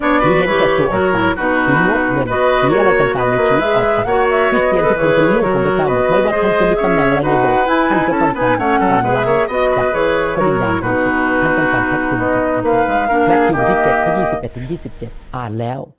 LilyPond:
<<
  \new Staff \with { instrumentName = "flute" } { \time 4/4 \tempo 4 = 133 d''4 cis''2 b'4~ | b'4 dis''4 cis''4 dis''4 | e''4 fis''8 e''8 dis''4 cis''4~ | cis''4 dis''2 e''4 |
fis''4 gis''4 a''8 gis''8 fis''4~ | fis''16 e''8. dis''4 cis''2 | b'2. dis''4 | f''2 dis''2 | }
  \new Staff \with { instrumentName = "oboe" } { \time 4/4 cis''8 b'4. ais'4 fis'4~ | fis'4 b'4 cis''4 b'4~ | b'4 cis''4. b'4. | ais'4 b'4 c''4 cis''4 |
b'2 a'8 b'8 cis''8 a'8 | b'8 cis''8 dis''8 b'4. ais'4 | fis'1 | b'4 ais'8 gis'8 g'2 | }
  \new Staff \with { instrumentName = "clarinet" } { \time 4/4 d'8 fis'8 g'4 fis'8 e'8 dis'4~ | dis'4 fis'2. | gis'4 fis'4. gis'16 a'16 gis'4 | fis'2 gis'2 |
fis'4 e'4. dis'8 cis'4 | gis'4 fis'4 gis'4 fis'8 e'8 | dis'1~ | dis'4 d'4 ais2 | }
  \new Staff \with { instrumentName = "bassoon" } { \time 4/4 b4 e4 fis4 b,4~ | b,4 b4 ais4 b8 ais8 | gis4 ais4 b4 e4 | fis4 b4 gis4 cis'4 |
dis'4 e'8 dis'8 cis'8 b8 a8 fis8 | gis8 ais8 b4 e4 fis4 | b,2. b4 | ais8 gis8 ais4 dis2 | }
>>